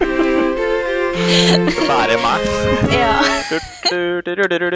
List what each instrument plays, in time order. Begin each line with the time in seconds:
0.00 cello C4, viola E4, violin G4 C5
0.55 viola F4, cello F4, violin A4
0.86 violin G4
1.14 cello F3, violin A4
1.71 cello A#3, violin A#4 C#5
2.28 cello G#3, viola G#4, violin C5 D#5
2.83 cello C#4, violin C#5 E5